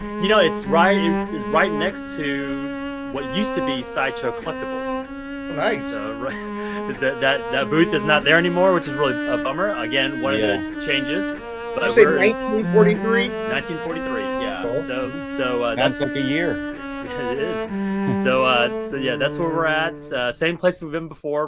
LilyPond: \new Staff \with { instrumentName = "cello" } { \time 4/4 \tempo 4 = 95 gis4 g4 gis4 cis'4~ | cis'4 c'4 ais4 c'4 | cis'2 gis4 ais4 | gis4 cis'4 d'4 dis'4~ |
dis'4 d'4 ais4 c'4 | f8 g8 a8 ais8 c'4 cis'4~ | cis'4 d'4. cis'8 b8 a8 | g4 a4 d2 | }